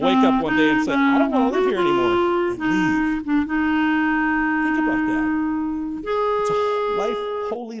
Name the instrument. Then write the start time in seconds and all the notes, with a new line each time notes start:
clarinet
0.00 C4
0.45 D#4
0.86 C#4
1.29 C4
1.50 F#4
1.74 F4
2.56 D#4
3.24 D4
3.46 D#4
6.03 G#4